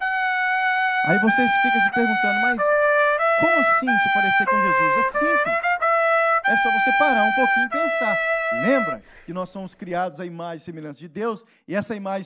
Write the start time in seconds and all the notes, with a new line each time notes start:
0.00 F#5
1.26 G5
1.92 F#5
2.57 D5
3.18 E5
3.86 G5
4.46 C5
5.13 D5
5.45 E5
5.62 F5
5.80 E5
6.43 G5
7.70 E5